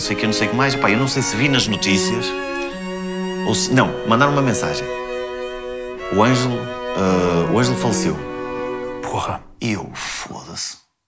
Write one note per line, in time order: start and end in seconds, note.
0.00 0.57 C4
0.00 0.54 D#4
0.00 1.10 G#4
0.00 0.55 D#5
0.56 1.64 C#4
0.56 1.08 C#4
0.56 1.10 F5
1.08 1.62 A#3
1.08 1.38 A#4
1.08 1.64 F#5
1.39 1.66 B4
1.64 2.18 F#3
1.64 2.45 F#4
1.64 3.82 C#5
1.64 2.19 A#5
2.18 2.72 C#4
2.18 2.70 G#5
2.46 2.73 F4
2.70 3.79 F#3
2.70 7.03 F#4
2.70 3.78 A#5
3.79 5.96 B3
3.79 5.97 B4
3.79 5.97 D#5
5.97 6.51 A#3
5.97 6.50 C#5
5.97 6.49 E5
6.49 7.05 B3
6.49 7.58 B4
6.49 7.03 D#5
7.03 7.59 E3
7.03 7.57 G#4
7.03 8.13 C#5
7.59 8.13 F#3
7.59 7.87 F#4
7.59 8.13 A#4
7.87 8.13 E4
8.13 9.22 B2
8.13 9.21 D4
8.13 9.21 F#4
8.13 9.25 B4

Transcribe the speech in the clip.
sei o que, não sei o que mais. Pá, eu não sei se vi nas notícias ou se. Não, mandaram uma mensagem. O Ângelo, ah, o Ângelo faleceu. Porra. E eu, foda-se.